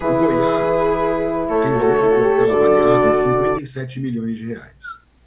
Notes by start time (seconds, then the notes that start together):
0.00 E3 E4 G#4 B4
1.48 A3 A4 C#5
1.74 F#4
1.99 E4
2.11 F#4
2.22 G4
2.47 D3 F#4 D5